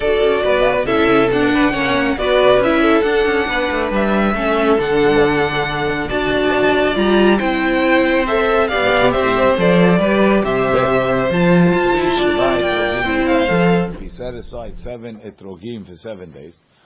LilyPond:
<<
  \new Staff \with { instrumentName = "violin" } { \time 4/4 \tempo 4 = 138 d''2 e''4 fis''4~ | fis''4 d''4 e''4 fis''4~ | fis''4 e''2 fis''4~ | fis''2 a''2 |
ais''4 g''2 e''4 | f''4 e''4 d''2 | e''2 a''2~ | a''4 g''4. f''4. | }
  \new Staff \with { instrumentName = "violin" } { \time 4/4 a'4 b'4 a'4. b'8 | cis''4 b'4. a'4. | b'2 a'2~ | a'2 d''2~ |
d''4 c''2. | d''4 c''2 b'4 | c''1 | d''2 c''2 | }
  \new Staff \with { instrumentName = "viola" } { \time 4/4 fis'2 e'4 d'4 | cis'4 fis'4 e'4 d'4~ | d'2 cis'4 d'4~ | d'2 fis'2 |
f'4 e'2 a'4 | g'2 a'4 g'4~ | g'2 f'2~ | f'2 e'4 a'4 | }
  \new Staff \with { instrumentName = "cello" } { \time 4/4 d'8 cis'8 b4 cis'4 d'4 | ais4 b4 cis'4 d'8 cis'8 | b8 a8 g4 a4 d4~ | d2 d'2 |
g4 c'2. | b4 c'4 f4 g4 | c2 f4 f'8 e'8 | d'8 c'8 ais4 c'4 f4 | }
>>